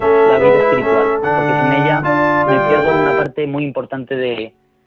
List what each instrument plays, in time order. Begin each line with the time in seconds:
0.00 tuba A3, trombone C#4, horn A4, trumpet E5
0.38 tuba G#3, trombone B3, horn B4
0.60 trombone E4
0.79 tuba A3, trombone C#4, horn A4
1.22 tuba D3, trombone D4, trumpet F#5
2.03 tuba D4, trombone F4, horn D5, trumpet A5
2.45 tuba G3, trumpet G5
2.65 tuba A3
2.86 tuba A#3, trombone E4, horn G4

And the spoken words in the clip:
la, vida espiritual, porque sin ella me pierdo una parte muy importante de,